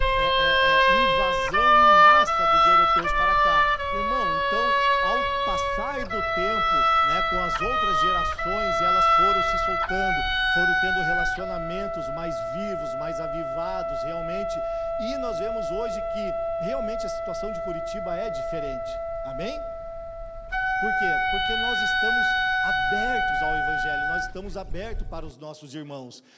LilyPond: \new Staff \with { instrumentName = "oboe" } { \time 4/4 \tempo 4 = 79 c''2 d''4 e''4 | d''4 cis''2. | e''2 dis''4 e''4~ | e''4 fis''2 e''4~ |
e''1~ | e''1~ | e''2. fis''4~ | fis''1 | }